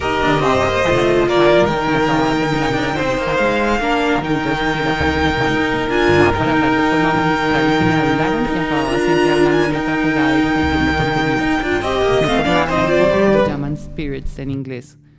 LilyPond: <<
  \new Staff \with { instrumentName = "violin" } { \time 4/4 \tempo 4 = 142 dis''2. d''4 | g''1 | f''2 g''2~ | g''2 gis''4 g''4~ |
g''1~ | g''8. ais''4.~ ais''16 gis''8 g''4~ | g''1~ | g''4 f''4 dis''8 d''4. | }
  \new Staff \with { instrumentName = "violin" } { \time 4/4 ais'4 c''2 ais'4~ | ais'2. c''4~ | c''4 ais'2.~ | ais'1~ |
ais'1~ | ais'1~ | ais'1 | dis''4. d''8 c''4. b'8 | }
  \new Staff \with { instrumentName = "viola" } { \time 4/4 g'2 f'2 | dis'1~ | dis'4 d'4 dis'2~ | dis'2 f'4 dis'4~ |
dis'1~ | dis'4 f'2 dis'4~ | dis'2.~ dis'8 f'8 | g'4 c'8 d'8 dis'8 f'8 g'4 | }
  \new Staff \with { instrumentName = "cello" } { \time 4/4 dis'8 d'8 c'8 ais8 a4 ais4 | dis2 dis'8 d'8 c'8 ais8 | gis4 ais4 dis2~ | dis4 dis'4 d'4 dis'4~ |
dis'4 dis2. | dis'4 d'2 dis'4~ | dis'4 dis2 dis'8 d'8 | c'8 ais8 a8 b8 c'4 g4 | }
>>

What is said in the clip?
Tomaba para relajarme y acababa temblando de la resaca, a punto de sufrir ataques de pánico. Tomaba para hablar de forma magistral y que me adularan y acababa siempre hablando en letra pegada y repitiendo tonterías. No por nada el alcohol lo llaman spirits en inglés.